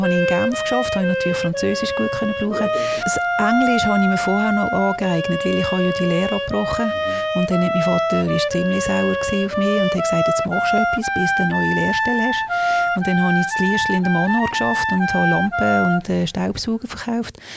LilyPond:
\new Staff \with { instrumentName = "clarinet" } { \time 4/4 \tempo 4 = 120 c''4 dis''4 c''4 cis''4~ | cis''4 dis''4 f''2~ | f''2 cis''2~ | cis''4 dis''2 e''4~ |
e''8 d''8 cis''2 d''4 | e''4 f''4 g''4 a''4~ | a''4 f''4 g''4 a''4 | g''8 a''16 ais''16 a''4 g''4 f''4 | }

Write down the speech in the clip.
habe ich in Genf geschafft, habe ich natürlich Französisch gut können brauchen. Das Englisch habe ich mir vorher noch angeeignet, weil ich habe ja die Lehre abgebrochen mhm. und dann hat mein Vater ist ziemlich sauer auf mich und hat gesagt, jetzt machst du etwas, bis du eine neue Lehrstelle hast. Und dann habe ich das Liestl in der Manor geschafft und habe Lampen und äh, Staubsauger verkauft